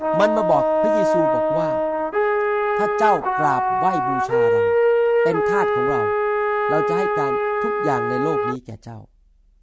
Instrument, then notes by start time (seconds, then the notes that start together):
trombone
0.00 D#4
2.12 G#4
3.24 F#4
4.29 A#4
5.33 G#4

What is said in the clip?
มันมาบอกพระเยซูบอกว่าถ้าเจ้ากราบไหว้บูชาเราเป็นทาสของเราเราจะให้การ ทุกอย่างในโลกนี้แก่เจ้า